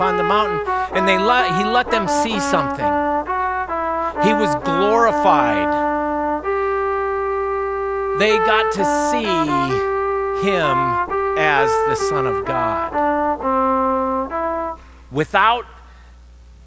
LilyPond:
\new Staff \with { instrumentName = "trombone" } { \time 4/4 \tempo 4 = 130 gis'4. fis'8 e'4 fis'4 | e'8 d'8 cis'4 d'4 fis'4 | e'4 d'4 cis'4 d'4~ | d'2 g'2~ |
g'2 a'4 d'4 | e'8 f'8 g'2 f'4 | g'4 a'4 g'4 e'4 | d'4 c'2 e'4 | }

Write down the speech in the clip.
on the mountain, and they let, he let them see something. He was glorified. They got to see him as the Son of God. Without